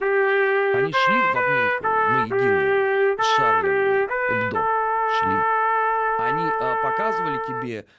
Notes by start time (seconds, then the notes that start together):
0.01 G4
0.93 C5
1.35 B4
1.83 A4
2.30 G4
3.17 A4
3.62 G4
4.09 B4
4.54 A4